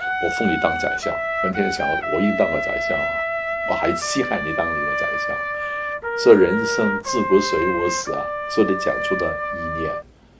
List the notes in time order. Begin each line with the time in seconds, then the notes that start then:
0.00 F#5
1.02 E5
1.53 F#5
1.79 G5
2.02 E5
4.01 D5
6.02 A#4
7.04 C5
8.05 D5